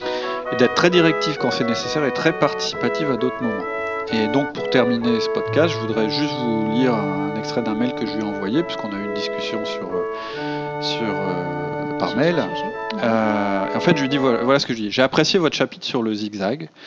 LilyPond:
<<
  \new Staff \with { instrumentName = "trumpet" } { \time 4/4 \tempo 4 = 132 b'8 cis''8 dis''4 e''4 fis''8 e''8 | dis''2 e''4 cis''8 d''8 | e''4 fis''4 e''8 d''8 cis''4~ | cis''4 fis''2.~ |
fis''2~ fis''8. e''4~ e''16~ | e''4.~ e''16 cis''4 fis''4~ fis''16~ | fis''2. a''4~ | a''8 g''8 fis''4 e''2 | }
  \new Staff \with { instrumentName = "horn" } { \time 4/4 fis'4 b'2 cis''4 | b'4 a'4 b'4 a'4~ | a'2 b'4 a'4~ | a'1~ |
a'2.~ a'8. b'16~ | b'4.~ b'16 a'2~ a'16~ | a'1~ | a'2 b'4 cis''4 | }
  \new Staff \with { instrumentName = "trombone" } { \time 4/4 dis'8 e'8 fis'4 gis'4 fis'4~ | fis'2 e'2~ | e'4 d'4 b4 e'4~ | e'4 d'2.~ |
d'2~ d'8. e'4~ e'16~ | e'2~ e'8. d'4~ d'16~ | d'2. e'8 d'8 | e'4 d'2 cis'4 | }
  \new Staff \with { instrumentName = "tuba" } { \time 4/4 b4. ais8 gis4 ais4 | b4 fis4 gis4 a8 b8 | cis'4 d'4 gis4 a4 | a,4 d2.~ |
d8. d'2 cis'4 gis16~ | gis4.~ gis16 a4 d4~ d16~ | d4.~ d16 d'4~ d'16 cis'4~ | cis'4 d'4 gis4 ais4 | }
>>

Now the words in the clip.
Et d'être très directives quand c'est nécessaire et très participatives à d'autres moments. Et donc pour terminer ce podcast, je voudrais juste vous lire un extrait d'un mail que je lui ai envoyé, puisqu'on a eu une discussion sur, euh, sur, euh, par mail. Euh, et en fait, je lui dis voilà, voilà ce que je dis. J'ai apprécié votre chapitre sur le zigzag.